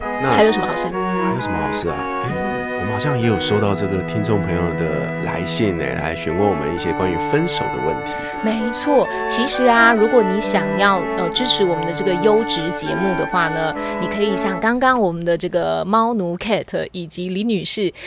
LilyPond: <<
  \new Staff \with { instrumentName = "trumpet" } { \time 4/4 \tempo 4 = 131 dis''2 cis''4 b'4 | cis''4 dis''2 fis''4 | e''1~ | e''2~ e''8. fis''4~ fis''16~ |
fis''2.~ fis''16 g''8 a''16~ | a''8. g''4 fis''8 e''4.~ e''16~ | e''8. fis''2.~ fis''16 | g''4 fis''4 e''2 | }
  \new Staff \with { instrumentName = "flute" } { \time 4/4 gis'4 fis'8 gis'8 ais'4 gis'4 | fis'1 | gis'1~ | gis'4.~ gis'16 a'2~ a'16~ |
a'2~ a'8. b'4 cis''16~ | cis''8. d''8 e''8 a'4 b'4 a'16~ | a'1~ | a'2 b'4 a'4 | }
  \new Staff \with { instrumentName = "saxophone" } { \time 4/4 b8 cis'8 dis'8 f'8 fis'8 e'8 dis'4 | cis'4 b2.~ | b1~ | b4.~ b16 cis'4 d'4~ d'16~ |
d'2.~ d'8. fis'16~ | fis'4~ fis'16 e'8 d'2 cis'16~ | cis'8. d'2.~ d'16 | e'4 d'2 cis'4 | }
  \new Staff \with { instrumentName = "cello" } { \time 4/4 gis8 ais8 b4 fis4 gis4 | ais4 b2 dis4 | e1~ | e4.~ e16 a4 d4~ d16~ |
d4.~ d16 d'8 cis'8 b4 a16~ | a8. b8 cis'8 d'4 g4 a16~ | a8. d2~ d16 d'4 | cis'4 d'4 gis4 a4 | }
>>